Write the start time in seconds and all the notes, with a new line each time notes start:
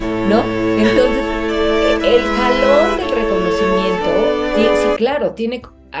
0.00 A2 E4 A4 C#5
1.01 A3
1.48 D5
1.99 G#3 B4 E5
2.98 A3 A4 C#5
4.00 B3 D4 D5
4.52 G#4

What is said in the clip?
¿no? Entonces, e, el jalón del reconocimiento, sí, claro, tiene